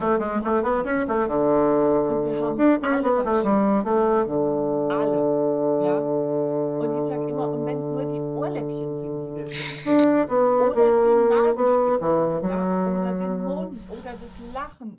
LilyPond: \new Staff \with { instrumentName = "bassoon" } { \time 4/4 \tempo 4 = 140 a8 gis8 a8 b8 cis'8 a8 d4~ | d2 d'8 cis'8 b8 a8 | g4 a4 d2~ | d1~ |
d1~ | d2. d'4 | b4 ais2 b4 | e4 fis2. | }